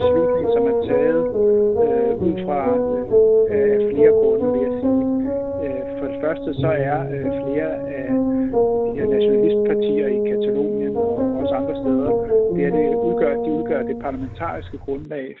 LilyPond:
\new Staff \with { instrumentName = "tuba" } { \time 4/4 \tempo 4 = 137 b4 ais4 b4 gis4 | ais4 fis4 b4 a4 | gis4 a4 b4 c'4 | cis'2. cis4~ |
cis8 cis'2 c'4 ais8~ | ais8 gis2.~ gis8~ | gis4 ais8 c'8 cis'4 c'8 ais8 | a8 f8 ais2. | }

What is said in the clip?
beslutning, som er taget øh, ud fra øh, af flere grunde, vil jeg sige. Øh, for det første så er øh, flere af de her nationalistpartier i Katalonien og også andre steder, det er det udgør, de udgør det parlamentariske grundlag